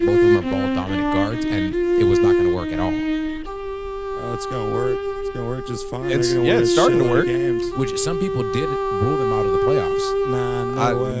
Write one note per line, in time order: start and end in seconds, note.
0.00 0.41 F4
0.41 0.84 C4
0.88 1.31 D4
1.32 1.71 D#4
1.71 2.57 F4
2.57 3.42 D#4
3.45 6.01 G4
6.01 7.71 F4
7.71 11.12 G4